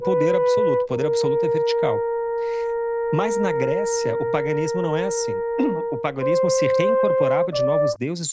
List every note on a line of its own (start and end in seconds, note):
0.00 0.88 B4
0.90 6.18 A#4
6.18 7.50 C5
7.52 7.96 D5